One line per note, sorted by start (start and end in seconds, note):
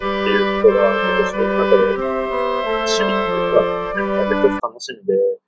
0.00 1.00 G3
0.00 0.66 G4
0.00 0.64 B4
0.00 1.96 D5
0.67 1.33 A4
0.67 1.32 C5
1.01 1.33 F#3
1.32 1.95 G3
1.32 2.65 G4
1.32 1.98 B4
1.95 2.28 C4
1.95 3.95 C5
2.02 3.30 E5
2.30 2.63 B3
2.63 2.96 A3
2.63 3.94 A4
2.96 3.25 G3
3.25 3.91 F3
3.25 4.60 D5
3.93 4.59 G3
3.93 4.26 G4
3.93 4.60 B4
4.26 4.59 D4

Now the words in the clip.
っていうことが結構自分の中ではなんか趣味というか、なんか一つ楽しみで、